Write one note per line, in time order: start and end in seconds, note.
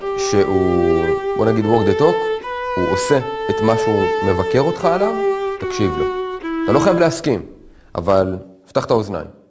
0.00 1.60 G4
1.60 2.40 A4
2.43 3.19 B4
3.19 4.79 A4
4.80 5.60 G4
5.60 6.40 F#4
6.42 7.22 E4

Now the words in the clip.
שהוא, בוא נגיד walk the talk, הוא עושה את מה שהוא מבקר אותך עליו, תקשיב לו. אתה לא חייב להסכים, אבל פתח את האוזניים.